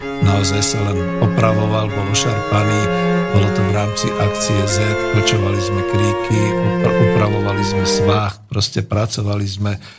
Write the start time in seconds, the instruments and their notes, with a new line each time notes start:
0.00 cello C#3, viola C#4, violin G#4 F5
0.93 cello F3, violin C#5
1.86 cello C#3, viola G#4, violin C#5 F5
2.36 cello D#3
2.81 cello F3
3.27 cello F#3
3.73 cello G#3, violin C5 D#5
4.46 viola F#4
4.67 cello A3, viola F4, violin F5
5.38 cello A#3, violin C#5
5.88 violin A#4
6.32 cello F3, violin C5
6.79 violin A4
7.24 cello G3, violin A#4
7.71 violin A#3, viola D#4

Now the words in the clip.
naozaj sa len opravoval, bol ošarpaný, bolo to v rámci akcie Z, klčovali sme kríky, upravovali sme svách, proste pracovali sme.